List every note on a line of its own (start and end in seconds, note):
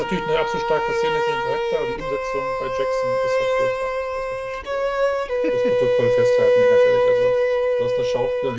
0.00 1.98 A#4
1.99 4.63 C5
4.65 5.28 C#5
5.28 8.56 B4